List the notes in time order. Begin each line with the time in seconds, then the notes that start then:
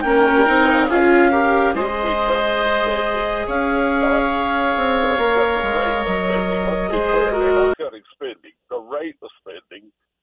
0.00 A#3 C#4 A#4 G5
0.46 C4 D#4
0.89 C#4 F4 G#4 F5
1.31 G4 A#4
1.74 G#3 G#4 C5 D#5
3.46 C#4 C#5 F5
4.76 C4
5.17 A#3 A#4
5.62 G#3
6.04 F#3 D#5
6.90 G#3 G#4 C5
7.32 F#4 A#4